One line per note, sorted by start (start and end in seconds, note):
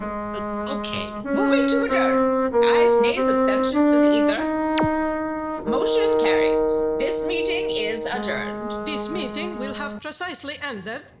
0.00 1.23 G#3
1.23 1.86 C#4
1.88 2.51 C4
2.51 3.14 A#3
3.15 3.72 C4
3.72 4.35 D4
4.36 5.61 D#4
5.64 8.12 D#3
8.12 9.99 G#3